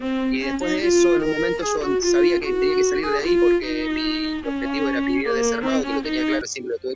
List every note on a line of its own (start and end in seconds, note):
0.00 0.40 C4
0.41 0.61 C#4
0.61 0.81 D#4
0.81 1.21 F4
1.21 1.60 A#4
1.60 1.80 G#4
1.82 2.02 F#4
2.02 2.42 F4
2.42 3.03 F#4
3.03 3.23 G#4
3.25 3.61 F4
3.61 4.42 D#4
4.43 5.24 C#4
5.25 5.61 A#3
5.61 5.82 C4
5.83 6.03 C#4
6.04 6.41 D#4